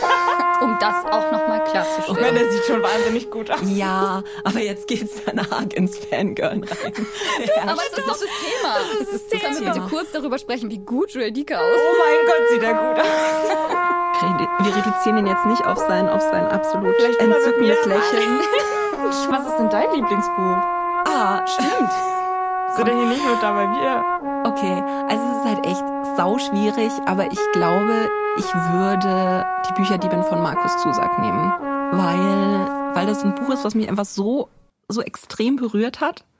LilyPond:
\new Staff \with { instrumentName = "trombone" } { \time 4/4 \tempo 4 = 57 f'4 dis'4 ais'4 gis'4~ | gis'1~ | gis'2. ais'4 | dis'4 f'4 fis'8 f'8 dis'4 |
ais'4 gis'4 cis'8 dis'8 f'4 | fis'2 f'4 cis'4~ | cis'2 gis'4 fis'4~ | fis'8 dis'8 f'4 cis'2 | }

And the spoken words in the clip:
um das auch nochmal klarzustellen. Ich meine, der sieht schon wahnsinnig gut aus. Ja, aber jetzt geht's dann arg ins Fangirl rein. Ja, aber das ist doch das Thema. Das ist das Thema. Können wir bitte kurz darüber sprechen, wie gut Joel Dicker aussieht? Oh mein Gott, sieht er gut aus. Wir reduzieren ihn jetzt nicht auf sein, auf sein absolut entzückendes Lächeln. Was ist denn dein Lieblingsbuch? Ah, stimmt. Sind er hier nicht nur dabei wir? Okay, also es ist halt echt sau schwierig, aber ich glaube, ich würde die Bücherdiebin von Markus Zusack nehmen, weil weil das ein Buch ist, was mich einfach so so extrem berührt hat.